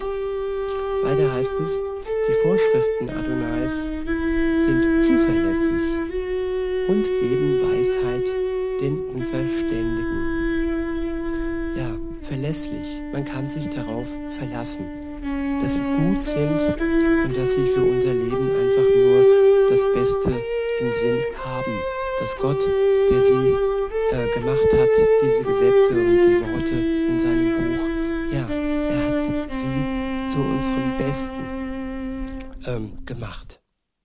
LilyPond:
\new Staff \with { instrumentName = "viola" } { \time 4/4 \tempo 4 = 59 g'2 a'4 dis'4 | e'2 fis'2~ | fis'4 e'2. | d'2. cis'4 |
d'8 e'8 fis'4 g'2 | ais'4 c''4 g'4. a'16 ais'16 | a'4 g'8 f'8 e'2 | d'4 c'2. | }